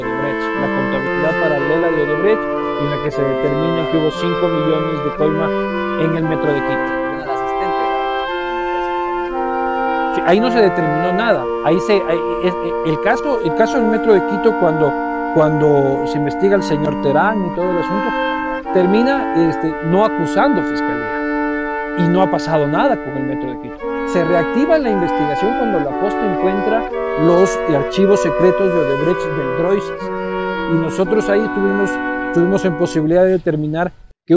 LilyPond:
<<
  \new Staff \with { instrumentName = "flute" } { \time 4/4 \tempo 4 = 58 c''2 d''4 e''4 | d''2 c''4 g''4 | a''4 g''4 f''4 d''4~ | d''4 f''2. |
ais''4 a''4 g''4 fis''4~ | fis''1 | g''4 fis''4 e''4 d''4 | cis''2 b'2 | }
  \new Staff \with { instrumentName = "oboe" } { \time 4/4 a'2~ a'8 b'8 c''4~ | c''4 b'4 g'4 c''4~ | c''4 ais'4 a'4 ais'4~ | ais'1~ |
ais'4 c''4 ais'8 a'4.~ | a'2. cis''4 | b'4 a'8 b'8 cis''4 b'4~ | b'4 ais'4 fis'2 | }
  \new Staff \with { instrumentName = "clarinet" } { \time 4/4 e'4 f'2 g'4 | a'4 g'8 f'8 e'4 g'4 | f'4. e'8 f'2~ | f'4 d'2.~ |
d'4 dis'4 e'4 d'4~ | d'2. cis'4 | d'8 e'8 fis'4 g'8 fis'4. | g'4 fis'8 e'8 d'2 | }
  \new Staff \with { instrumentName = "bassoon" } { \time 4/4 a8 g8 f8 e8 d4 c4 | f4 g4 c4 e'4 | f'4 c'4 f4 ais4~ | ais1 |
g4 c'4 cis'4 d'4~ | d'2. ais4 | b8 cis'8 d'4 ais4 b4 | e4 fis4 b,2 | }
>>